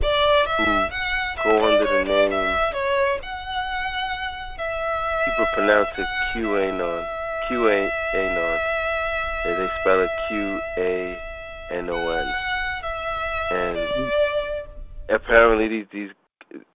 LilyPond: \new Staff \with { instrumentName = "violin" } { \time 4/4 \tempo 4 = 131 d''4 e''4 fis''4 e''8 d''8 | cis''8 d''8 e''4 cis''4 fis''4~ | fis''2 e''2~ | e''4 fis''4 e''2~ |
e''1~ | e''1~ | e''2 fis''2 | e''2 d''2 | }